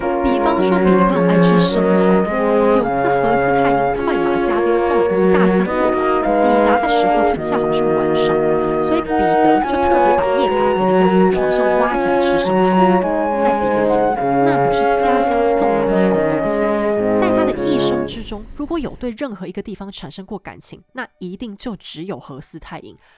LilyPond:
<<
  \new Staff \with { instrumentName = "flute" } { \time 4/4 \tempo 4 = 106 ais'4. c''8 cis''4 dis''4~ | dis''4 f''2 cis''4~ | cis''2 dis''4 f''4~ | f''4 dis''2. |
fis''4 gis''4 ais''2 | gis''2 ais''4 gis''4~ | gis''8 fis''8 f''2. | dis''2. cis''4 | }
  \new Staff \with { instrumentName = "horn" } { \time 4/4 f'4 fis'4 gis'4 ais'4 | gis'1 | ais'2 fis'4 b'4 | ais'8 gis'8 fis'2. |
ais'4 cis''4. b'8 cis''8 ais'8 | dis''4 cis''2. | c''4 gis'2 ais'4~ | ais'4 gis'4. fis'8 f'4 | }
  \new Staff \with { instrumentName = "horn" } { \time 4/4 cis'1 | c'4 cis'2 f'4~ | f'4 fis'4 dis'2 | d'4 ais2. |
dis'4 f'4 fis'2~ | fis'4 f'4 fis'8 f'8 dis'8 cis'8 | dis'4 cis'2.~ | cis'2 c'4 gis4 | }
  \new Staff \with { instrumentName = "cello" } { \time 4/4 ais8 gis8 fis4 f4 fis4 | gis4 cis2 cis'4 | ais4 fis4 b8 ais8 gis4 | ais4 dis2. |
dis'4 cis'8 b8 ais8 gis8 fis4 | b4 cis'4 fis4 gis4~ | gis4 cis4 cis'8 c'8 ais8 gis8 | fis8 dis8 gis4 gis,4 cis4 | }
>>